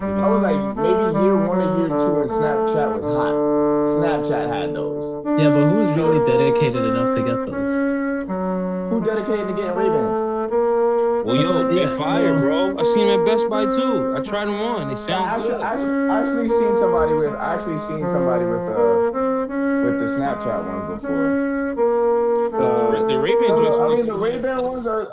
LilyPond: \new Staff \with { instrumentName = "bassoon" } { \time 4/4 \tempo 4 = 80 g4 a8 g8 fis8 d8 a4 | d2. d'4 | ais4 c'4 cis'4 fis4 | gis4 a4 ais4 c'4 |
cis'4 ais4 c'4 gis4~ | gis4 cis'4 ais4 gis4 | f4 ais8 c'8 cis'4 gis4 | cis'4 ais4 a4 ais4 | }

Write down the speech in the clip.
the. I was like maybe year one or year two when Snapchat was hot. Snapchat had those. Yeah, but who's really dedicated enough to get those? Who dedicated to getting Ray Bans? Well, That's yo, what- they yeah, fire, well- bro. I seen them at Best Buy too. I tried them on. They I sound actually, good. actually, actually seen somebody with. I actually seen somebody with uh with the Snapchat ones before. The, The, the Ray Ban so. I mean, the Ray Ban ones are,